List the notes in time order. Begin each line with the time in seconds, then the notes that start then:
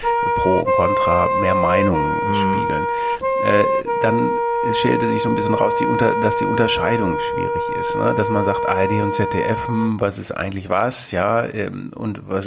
0.02 A#4
0.64 C5
1.91 A#4
3.20 C5
3.84 A#4